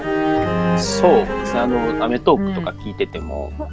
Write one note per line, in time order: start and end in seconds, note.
0.00 0.44 D#3
0.00 0.42 D#4
0.00 0.44 G4
0.00 0.85 D#5
0.44 0.85 F3
0.44 0.84 C4
0.44 0.83 G#4
0.83 1.26 G3
0.83 1.25 A#3
0.83 1.25 A#4
0.83 1.26 C#5
1.26 1.68 G#3
1.26 1.46 C4
1.26 2.11 G#4
1.26 1.66 C5
1.49 1.69 C#4
1.66 2.10 D#3
1.66 2.10 D#4
1.66 2.08 A#4